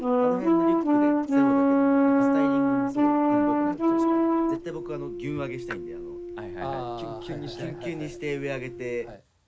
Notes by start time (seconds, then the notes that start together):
0.00 B3
0.42 E4
0.83 D4
1.25 C#4
2.92 D4
3.75 E4
4.57 F4